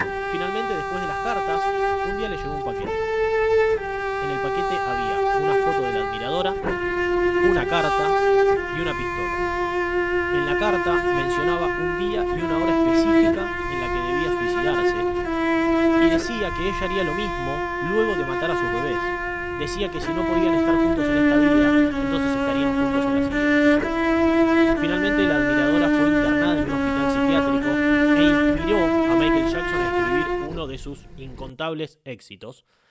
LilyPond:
\new Staff \with { instrumentName = "cello" } { \time 4/4 \tempo 4 = 63 g'2. a'4 | g'2. f'4 | g'4 f'2.~ | f'4 e'4 f'2 |
e'4 f'2.~ | f'4 e'4 d'4 cis'4~ | cis'8 d'8 e'4 d'2 | cis'4 d'4 e'4 f'4 | }